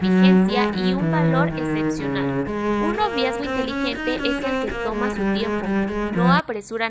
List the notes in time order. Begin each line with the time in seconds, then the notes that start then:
0.00 F#3
0.49 G#3
0.74 F#3
1.00 E3
1.49 D#3
1.99 C#3
2.46 G#3
2.94 A#3
3.44 C4
3.68 C#4
3.95 D#4
4.19 C#4
4.42 C4
4.70 A#3
4.92 G#3
5.16 G3
5.40 G#3
5.64 G3
5.88 G#3
6.15 F3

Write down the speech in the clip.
vigencia y un valor excepcional. Un noviazgo inteligente es el que toma su tiempo, no apresura